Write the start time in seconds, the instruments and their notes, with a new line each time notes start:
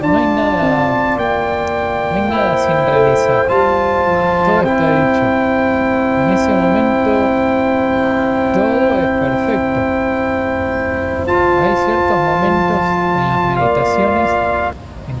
0.00 tuba D4, trombone F4, horn D5, trumpet A5
0.60 tuba C4
1.16 tuba A#3, trumpet G5
2.30 trombone E4, horn C5
2.91 tuba A3
3.48 tuba G3, trombone F4, trumpet A5
4.05 tuba F3
4.62 tuba C4, trombone E4, trumpet G5
11.26 tuba F4, trombone F4, trumpet A5
12.43 tuba F3
13.56 tuba A#3, horn D5, trumpet F5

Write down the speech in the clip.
no hay nada, no hay nada sin realizar. Todo está hecho. En ese momento todo es perfecto. Hay ciertos momentos en las meditaciones en